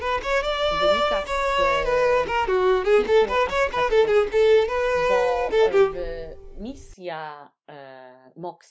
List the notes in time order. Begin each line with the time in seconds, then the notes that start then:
0.00 B4
0.23 C#5
0.43 D5
1.27 C#5
1.85 B4
2.27 A#4
2.47 F#4
2.84 G#4
3.07 A4
3.28 B4
3.49 C#5
3.72 B4
3.90 A4
4.07 G#4
4.32 A4
4.68 B4
5.50 A4
5.71 G4